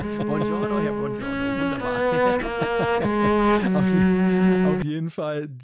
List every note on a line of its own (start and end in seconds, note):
0.01 1.20 G#3
1.20 1.79 C#4
1.79 2.39 B3
2.42 3.02 A#3
3.02 3.61 G#3
3.61 4.81 F#3